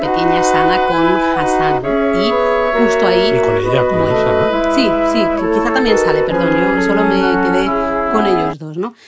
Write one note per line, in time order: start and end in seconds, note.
0.00 0.90 D#4
0.00 0.92 F#4
0.00 1.80 B4
0.00 0.91 F#5
0.91 1.36 E4
0.91 1.37 E4
0.91 1.33 G#5
1.33 1.82 D#4
1.33 1.81 F#4
1.33 1.78 F#5
1.81 2.27 C#4
1.81 2.71 G#4
1.81 3.62 C#5
1.81 3.61 E5
2.29 2.72 B3
2.72 3.62 A#3
2.72 4.49 F#4
3.62 4.06 B3
3.62 5.40 B4
3.62 4.51 D#5
4.08 4.51 A3
4.49 5.40 G#3
4.49 5.83 E4
4.49 5.36 E5
5.36 5.83 A3
5.36 6.29 A4
5.36 5.81 C#5
5.83 6.28 D#3
5.83 6.29 F#4
5.83 6.75 B4
6.28 6.73 F3
6.28 8.07 C#4
6.28 7.19 G#4
6.74 7.64 F#3
6.74 7.65 A4
7.19 7.64 F#4
7.64 8.53 C#3
7.64 8.53 E4
7.64 8.53 G#4
8.07 8.52 B3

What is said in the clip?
pequeña Sana con Hassan, ¿no? Y justo ahí. Y con ella, con ella, ¿no? Sí, sí, quizá también sale, perdón, yo solo me quedé con ellos dos, ¿no?